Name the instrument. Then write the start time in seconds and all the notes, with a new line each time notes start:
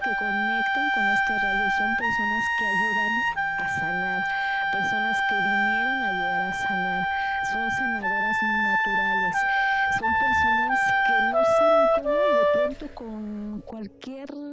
clarinet
0.00 G5
2.00 A#5
3.34 G5
8.01 A5
9.33 G5
10.01 A5
10.68 G5
11.32 E5
12.04 D5